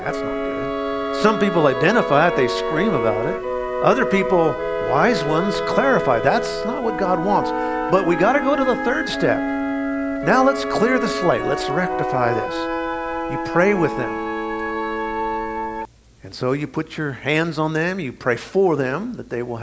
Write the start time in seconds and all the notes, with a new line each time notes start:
0.00 C#4 G#4 C#5 E5
1.72 B3
2.26 A#3 F#4
3.41 B3 B4 D#5
4.54 E3 G#4 E5
6.81 B3 D#4 F#5
7.39 A4
7.92 C4 G#4 G#5
9.09 C#4 E5
10.21 G#4 C#5
11.32 D#4 F#4 F#5
11.88 B4
12.46 E4 G#5
13.60 A3 C#5
14.74 A5